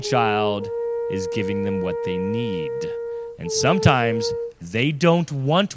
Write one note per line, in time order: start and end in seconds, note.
0.00 0.57 G#4
0.58 3.41 A#4
3.42 3.99 A4
3.99 4.55 A#4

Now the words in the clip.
child is giving them what they need. And sometimes they don't want